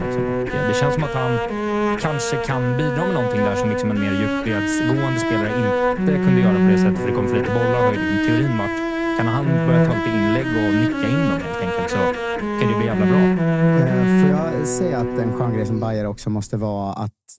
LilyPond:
\new Staff \with { instrumentName = "cello" } { \time 4/4 \tempo 4 = 121 b,4 b4 ais4 gis4 | ais4 b2. | cis'4 dis'4 e'4 b4 | fis2 b,4 b4 |
dis'4 e'2 e4 | e'4 dis'4 cis'4 ais4 | b8 ais8 gis4 fis4 e4 | fis4 b,2. | }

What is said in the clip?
Liksom. Och eh, det känns som att han kanske kan bidra med någonting där som liksom en mer djupledsgående spelare inte kunde göra på det sättet, för det kom för lite bollar, har ju liksom teorin varit. Kan han börja ta lite inlägg och nicka in dem helt enkelt så kan det bli jävla bra. Eh, får jag säga att en skön grej som Bayer också måste vara att